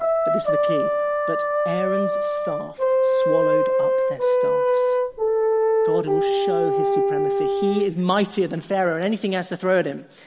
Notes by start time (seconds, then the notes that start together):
0.00 E5
0.45 D5
2.78 C5
4.18 B4
5.17 A4
6.06 G4